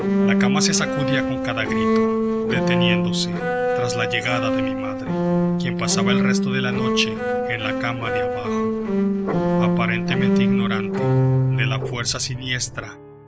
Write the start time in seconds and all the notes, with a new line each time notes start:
0.00 G3
0.80 C4
1.67 A3
2.53 F3
3.38 B3
4.23 C4
5.07 F3
5.90 G3
6.75 A3
7.17 B3
7.57 C4
8.05 B3
8.44 A3
8.85 G3
9.32 F3
10.11 G3
10.97 C3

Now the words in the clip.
La cama se sacudía con cada grito, deteniéndose tras la llegada de mi madre. quien pasaba el resto de la noche en la cama de abajo, aparentemente ignorante de la fuerza siniestra